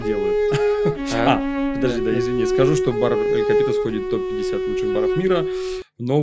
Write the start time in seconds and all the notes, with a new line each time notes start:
0.00 G#4
0.95 C#4
1.95 F#4
2.90 G#4
3.89 F#4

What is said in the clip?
делаю. А, подожди, Да, да, извини, скажу, что бар Эль Капитас входит в топ-50 лучших баров мира, но